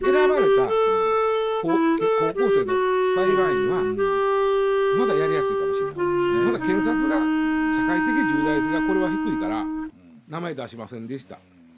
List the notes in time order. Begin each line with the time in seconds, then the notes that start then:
0.01 F#4
0.34 G4
0.66 A4
1.65 E4
1.98 A4
2.34 G4
2.65 F#4
3.95 G4
5.95 F4
6.57 D#4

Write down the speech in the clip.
選ばれたうん。高け高校生の裁判員はうんまだやりやすいかもしれない、ね。まだ検察が社会的重大性がこれは低いからうん名前出しませんでした、